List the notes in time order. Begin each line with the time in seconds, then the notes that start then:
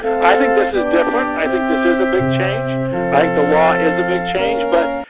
0.00 A3 C4 A4 F5
0.72 B3 D4 G4 D5
1.43 C4 E5
2.19 C3
2.91 F3 A4 F5
4.33 A#3 C#4 A#4